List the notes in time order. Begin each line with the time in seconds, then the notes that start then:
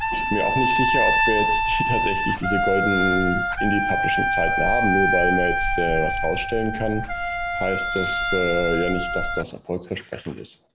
0.00 A5
2.42 F5
3.56 G5
7.08 F5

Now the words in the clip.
mir auch nicht sicher, ob wir jetzt tatsächlich diese goldenen Indie-Publishing-Zeiten haben, nur weil man jetzt äh, was rausstellen kann heißt das äh, ja nicht, dass das erfolgsversprechend ist.